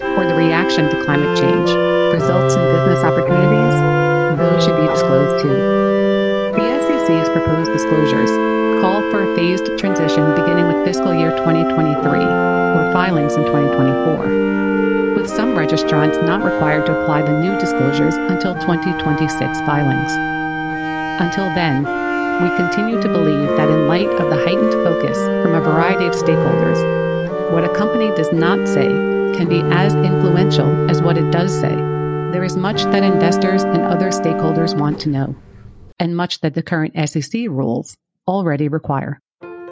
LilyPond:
<<
  \new Staff \with { instrumentName = "clarinet" } { \time 4/4 \tempo 4 = 55 c''4. d''8 e''4 f''4 | e''4 d''4 e''4 c''4~ | c''4 d''4 e''4 f''4 | d''4 ais'4 dis''4 f''4~ |
f''4 g''2. | f''4 dis''4 d''4. f''8 | c''4 d''4 ais'4 a'4~ | a'2 g'2 | }
  \new Staff \with { instrumentName = "horn" } { \time 4/4 g'4 a'8 b'8 c''4. b'8 | c''4 b'2 a'4~ | a'4 g'2 a'4 | f'4 ais'8 a'8 g'4 c''4 |
ais'1~ | ais'4. c''4. ais'4~ | ais'4 a'4 g'4 fis'4~ | fis'2 d'2 | }
  \new Staff \with { instrumentName = "clarinet" } { \time 4/4 e'4 f'4 g'4 f'4 | g'2 e'2~ | e'4 d'4 c'2 | ais8 c'8 d'4 dis'2 |
d'4 dis'2. | f'4 g'8 f'4. g'4~ | g'4 d'2.~ | d'2 ais2 | }
  \new Staff \with { instrumentName = "double bass" } { \time 4/4 c'4 f4 c4 d4 | e8 f8 g4 gis4 a4~ | a4 b4 c'4 f4 | ais4 g4 c'8 ais8 gis4 |
ais4 dis2 dis'4 | d'4 g8 a8 ais8 a8 g8 f8 | e4 fis4 g4 d4~ | d2 g2 | }
>>